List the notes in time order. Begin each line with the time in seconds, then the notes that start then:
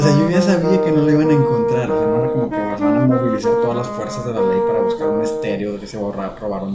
0.00 G3
0.30 F3
0.60 D#3
1.21 A#3
1.86 D#3
2.49 D#4
2.78 D4
3.09 C4
3.42 A#3
3.70 G#3
4.35 A#3
4.97 D#3